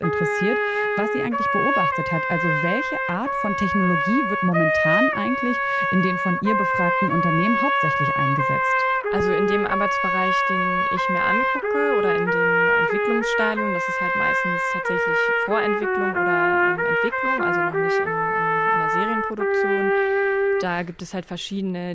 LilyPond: \new Staff \with { instrumentName = "trumpet" } { \time 4/4 \tempo 4 = 93 gis'2 cis''4 c''4~ | c''4 cis''2 dis''4 | cis''2 c''4 cis''4~ | cis''4 c''4 gis'4 cis''4~ |
cis''4 c''4 gis'4 ais'4 | gis'8 ais'8 c''2 ais'4 | gis'8 fis'8 f'4 ais'8 c''8 f'8 g'8 | a'2 g'2 | }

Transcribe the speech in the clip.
interessiert, was sie eigentlich beobachtet hat. Also welche Art von Technologie wird momentan eigentlich in den von ihr befragten Unternehmen hauptsächlich eingesetzt? Also in dem Arbeitsbereich, den ich mir angucke oder in dem Entwicklungsstadium, das ist halt meistens tatsächlich Vorentwicklung oder ähm, Entwicklung, also noch nicht im, im, in der Serienproduktion. Da gibt es halt verschiedene